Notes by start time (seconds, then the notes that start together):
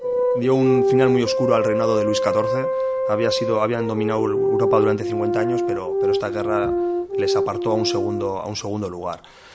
0.00 B4
0.41 G4
1.23 C5
3.75 A#4
3.94 G#4
4.16 G4
4.99 F4
5.83 G4
6.25 F4
7.09 G4
7.51 F4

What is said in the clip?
dio un final muy oscuro al reinado de Luis XIV. Había sido, habían dominado Europa durante 50 años, pero, pero esta guerra les apartó a un segundo, a un segundo lugar.